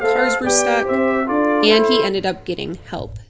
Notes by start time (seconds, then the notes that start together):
0.00 A3 A4 C5 F5
0.43 B3 G4 D5 G5
0.83 C4 C5 E5
1.26 D4 F4 A4 D5
1.69 A3 E4 C5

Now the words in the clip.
cars were stuck, and he ended up getting help